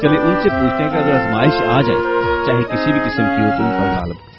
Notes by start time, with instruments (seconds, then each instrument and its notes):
0.00 bassoon B3, clarinet D4, oboe G4, flute D5
0.46 clarinet C4, bassoon C4, flute E5
0.89 bassoon F3, oboe A4, flute F5
1.34 bassoon A3, clarinet F4, oboe C5
1.79 bassoon A#3, oboe A#4, flute C#5
2.03 flute C5
2.23 flute C#5
2.67 bassoon C4, clarinet D#4, oboe G#4, flute D#5
3.12 clarinet C#4, bassoon C#4, flute F5
3.57 bassoon F#3, oboe A#4, flute F#5